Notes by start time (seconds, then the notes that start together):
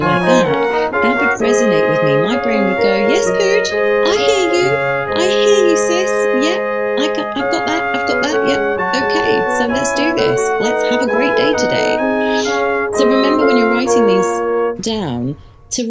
0.00 F3 F4 C#5 G#5
0.21 D#4 C5
0.44 A#3 C#4 A#4 F#5
0.72 D#4
0.91 C#4 F4 G#4 F5
1.15 F#4 A#4
1.40 G#3 G#4 C5 D#5
2.30 C#4 C#5 F5
2.53 C4
2.76 A#3 A#4
2.99 G#3
3.24 F#3 D#5
3.69 G#3 G#4 C5
4.14 C#4 C#5 F5
4.48 C5
4.61 C#3 C#5
5.06 G#3 C5 D#5
7.36 C#4 C#5 F5
8.08 B3
8.29 A3 C#4 F#5
8.53 G#3
8.76 F#3 F#4 A5
8.99 G#3
9.23 A3
9.45 B3
9.68 C#4 E4 G#5
9.94 B3
10.16 A3 F#5
10.36 F#4
10.62 D#4 B4
11.06 G#3 E4 G#5
11.31 A3
11.53 B3 D#4 F#5
11.75 A4
11.97 C4 G#4 G#5
12.44 C#4 F5
12.92 G#3 C4 D#5
13.17 F#4
13.37 A3 F4 F5
13.83 A#3 C#5